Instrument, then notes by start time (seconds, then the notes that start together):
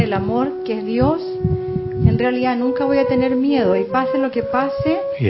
horn
0.00 F#4
2.58 B4
3.47 A#4
3.89 C5
4.33 C#5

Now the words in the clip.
el amor que es Dios, en realidad nunca voy a tener miedo y pase lo que pase,